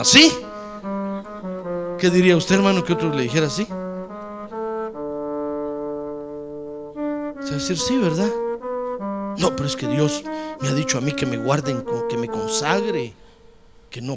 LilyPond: \new Staff \with { instrumentName = "bassoon" } { \time 4/4 \tempo 4 = 147 b4 gis4 g4 gis8 fis8 | f4 fis4 b4 a4 | gis4 fis4 gis4 a4 | d1~ |
d4 d'4 cis'4 b4 | ais4 b4 g4 c'4 | d'4 dis'4 c'4 cis'4~ | cis'8 c'8 ais4 a4 ais4 | }